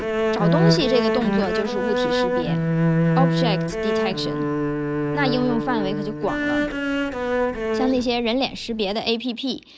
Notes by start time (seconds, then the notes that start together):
0.00 A3
0.39 E3
0.80 A3
1.24 G3
1.45 A3
1.65 B3
2.46 E3
3.71 A3
4.11 D3
6.28 D4
6.71 C#4
7.12 B3
7.54 A3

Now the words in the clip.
找东西这个动作就是物体识别 （object detection），那应用范围可就广了。像那些人脸识别的 APP，